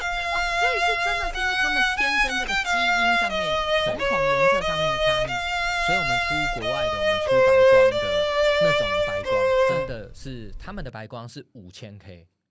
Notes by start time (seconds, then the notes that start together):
0.00 F5
1.34 F#5
1.97 G#5
2.28 F#5
2.48 G5
2.64 F5
3.29 D#5
3.99 C#5
4.61 D#5
5.27 F5
6.62 D#5
7.27 C5
7.91 D5
9.24 C5